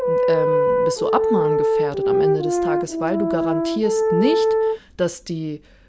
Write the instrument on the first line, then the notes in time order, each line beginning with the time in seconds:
horn
0.00 B4
0.96 A4
1.92 G4
2.38 F4
2.88 E4
3.81 A4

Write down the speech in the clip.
ähm, bist du abmahngefährdet am Ende des Tages, weil du garantierst nicht, dass die,